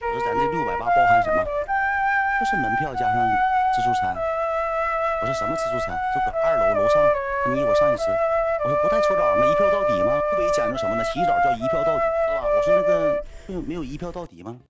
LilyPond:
\new Staff \with { instrumentName = "flute" } { \time 4/4 \tempo 4 = 145 ais'2 f''4 dis''8 d''8 | g''2. fis''4~ | fis''2 e''2~ | e''2~ e''16 fis''4 e''8.~ |
e''16 d''4 cis''4 d''4 e''8.~ | e''8. d''2.~ d''16~ | d''2 e''4 f''4 | e''2 d''2 | }